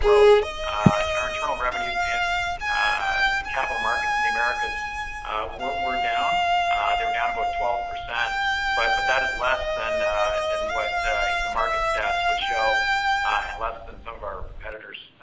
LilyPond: \new Staff \with { instrumentName = "violin" } { \time 4/4 \tempo 4 = 140 gis'4 dis''2. | f''2 gis''4 g''4 | gis''1~ | gis''4 f''2.~ |
f''2. g''4~ | g''2 dis''2~ | dis''4 f''2 e''4 | f''4 g''2. | }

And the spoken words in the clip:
growth, our internal revenues in capital markets in the Americas were down. Uh, they were down about 12%, but that is less than uh, what uh, the market stats would show, and less than some of our competitors